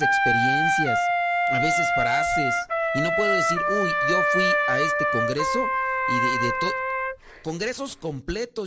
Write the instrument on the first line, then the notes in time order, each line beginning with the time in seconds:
trumpet
0.00 G5
0.85 F5
2.69 E5
3.55 D5
5.38 C5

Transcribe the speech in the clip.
experiencias, a veces frases. Y no puedo decir, uy, yo fui a este congreso y de, todo... Congresos completos,